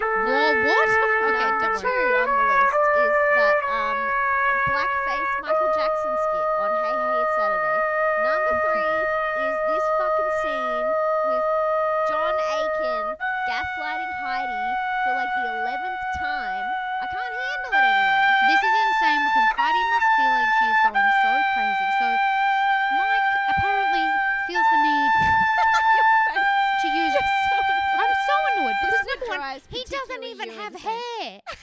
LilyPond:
\new Staff \with { instrumentName = "trumpet" } { \time 4/4 \tempo 4 = 66 a'2 b'8 cis''8 d''4 | cis''2 dis''2~ | dis''1~ | dis''2~ dis''8 fis''4.~ |
fis''2.~ fis''8 g''8~ | g''8 a''4 ais''8 a''4 g''4~ | g''2. a''4~ | a''4 g''2. | }